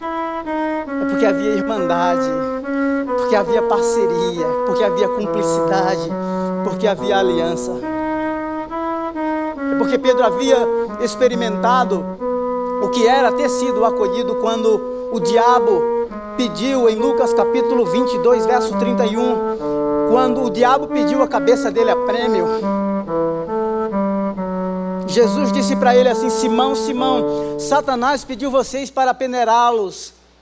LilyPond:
\new Staff \with { instrumentName = "bassoon" } { \time 4/4 \tempo 4 = 69 e'8 dis'8 cis'4 c'4 cis'8 b8 | ais4 b4 e4 fis4 | b,4 dis'4 e'8 dis'8 cis'8 b8 | ais8 gis8 fis4 b2~ |
b4. ais4 gis4 ais8~ | ais8 b8 a8 g8 a8 d4. | d'8 cis'8 b8 a8 g8 e8 a8 g8 | fis4 g4 a4 d4 | }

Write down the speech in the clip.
é porque havia irmandade porque havia parceria, porque havia cumplicidade, porque havia aliança. É porque Pedro havia experimentado o que era ter sido acolhido quando o diabo pediu em Lucas capítulo 22, verso 31, quando o diabo pediu a cabeça dele a prêmio. Jesus disse para ele assim: Simão, Simão, Satanás pediu vocês para peneirá-los